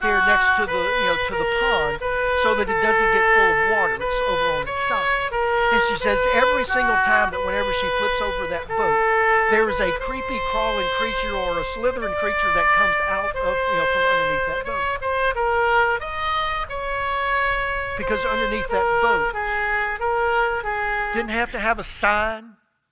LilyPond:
\new Staff \with { instrumentName = "oboe" } { \time 4/4 \tempo 4 = 90 fis'4 b'4 ais'4 b'4 | a'2 b'4 cis''4 | ais'4 b'4 fis'4 b'4~ | b'4 a'4. b'8 c''4~ |
c''2 d''2 | c''2 cis''8 c''8 ais'4 | dis''4 cis''2 c''4 | ais'4 gis'4 ais'4 gis'4 | }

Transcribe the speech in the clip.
there next to the, you know, to the pond so that it doesn't get full of water. It's over on its side. And she says every single time that whenever she flips over that boat, there is a creepy crawling creature or a slithering creature that comes out of, you know, from underneath that boat. Because underneath that boat didn't have to have a sign.